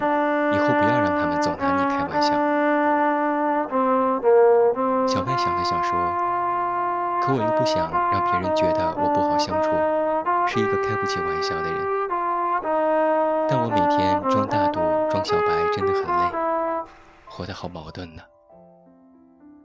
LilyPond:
\new Staff \with { instrumentName = "trombone" } { \time 4/4 \tempo 4 = 114 d'2. cis'4 | d'2. c'4 | ais4 c'4 f'2~ | f'2 dis'4 f'4 |
dis'4 d'4 dis'4. f'8 | g'2. f'4 | dis'2 d'4 c'8 d'8 | dis'4 gis'4 g'8 f'8 e'4 | }